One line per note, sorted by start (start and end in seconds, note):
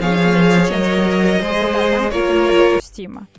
0.00 0.68 F3
0.00 0.71 G#4
0.00 1.41 C#5
0.00 0.69 F5
0.68 1.39 F#3
0.68 1.42 A#4
0.68 2.10 D#5
1.41 2.11 G#3
1.41 2.12 G#4
1.41 2.11 C5
2.10 2.80 A#3
2.10 2.80 F4
2.10 2.80 A#4
2.10 2.80 C#5